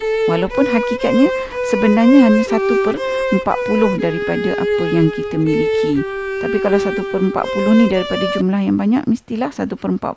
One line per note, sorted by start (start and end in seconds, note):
0.00 0.48 A4
0.50 0.98 B4
0.98 1.47 C5
1.50 1.98 B4
1.98 2.47 C5
2.47 2.96 G4
2.96 3.46 C5
3.50 3.98 B4
3.98 5.45 G#4
5.45 5.95 A4
5.95 7.42 G4
7.42 7.92 C5
7.94 8.41 D5